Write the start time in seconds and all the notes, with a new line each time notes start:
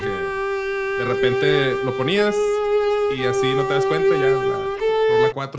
0.00 G4
2.14 G#4
3.17 G4
4.79 A4